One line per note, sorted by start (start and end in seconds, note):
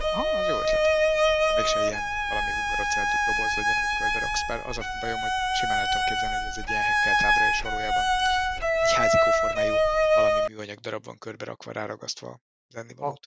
0.00 1.90 D#5
1.93 4.78 G#5
4.81 6.66 F#5
6.66 7.61 G#5
7.64 8.59 F#5
8.61 9.55 E5
9.55 10.48 D#5